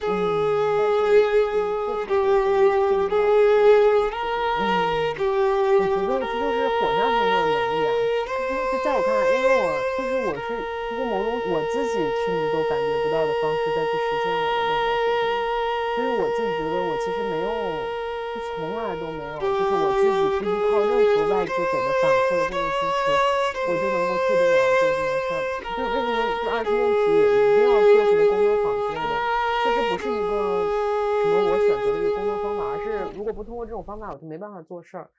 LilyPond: \new Staff \with { instrumentName = "violin" } { \time 4/4 \tempo 4 = 58 gis'2 g'4 gis'4 | ais'4 g'4 ais'2 | c''2 ais'2~ | ais'1~ |
ais'2~ ais'8. g'4 gis'16~ | gis'8. c''4 cis''4 c''4~ c''16~ | c''8. ais'4 gis'2~ gis'16 | ais'4 gis'2. | }